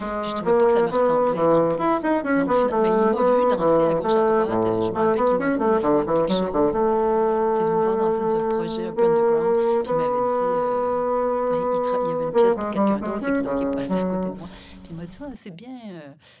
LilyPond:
\new Staff \with { instrumentName = "bassoon" } { \time 4/4 \tempo 4 = 134 gis4 ais4 b4 e4 | e'8 dis'8 cis'8 b8 a4 b4 | e4 a4 a,4 a8 b8 | cis'8 a8 d8 e8 fis8 d8 a4~ |
a1 | ais2 b2~ | b2.~ b8 ais8 | gis8 g8 gis8 cis'8 cis4 fis4 | }